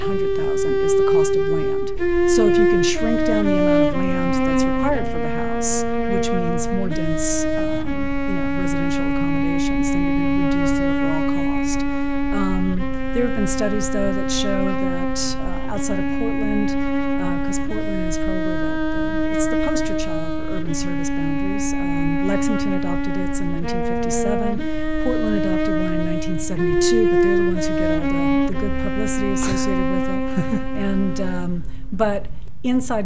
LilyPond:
\new Staff \with { instrumentName = "viola" } { \time 4/4 \tempo 4 = 61 g'2 f'4 dis'8 d'8 | c'4 ais2 dis'4 | cis'1~ | cis'4 c'2. |
cis'2 dis'2~ | dis'4 cis'2. | ais4 dis'2 f'4 | dis'8 cis'8 c'2. | }